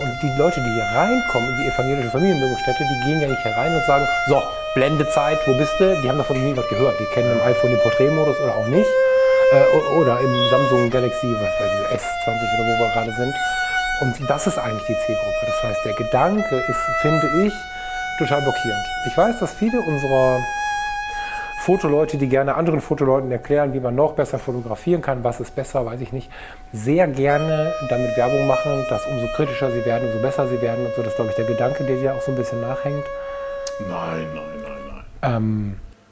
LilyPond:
\new Staff \with { instrumentName = "violin" } { \time 4/4 \tempo 4 = 55 f''2 g''4 f''4 | dis''2 d''2 | c''4 cis''4 dis''4 f''4 | fis''4 dis''2 e''4 |
fis''2 gis''2~ | gis''8 fis''2.~ fis''8~ | fis''4 dis''2 cis''4~ | cis''1 | }